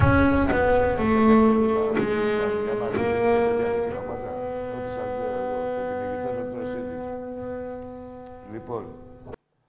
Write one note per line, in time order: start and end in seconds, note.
0.00 0.48 C#4
0.51 0.97 B3
0.97 1.96 A3
1.97 2.96 G#3
2.96 3.92 A#3
3.92 9.33 B3